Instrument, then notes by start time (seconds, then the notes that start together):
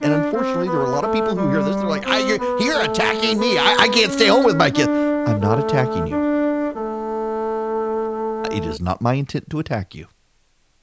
bassoon
0.00 D4
0.34 C4
0.65 B3
1.01 A3
1.35 G3
2.03 C4
2.38 B3
2.72 A3
3.36 B3
4.03 C#4
4.73 D4
5.39 A3
6.09 D4
6.74 A3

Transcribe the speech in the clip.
And unfortunately, there are a lot of people who hear this. They're like, you're, you're attacking me. I, I can't stay home with my kids. I'm not attacking you. It is not my intent to attack you.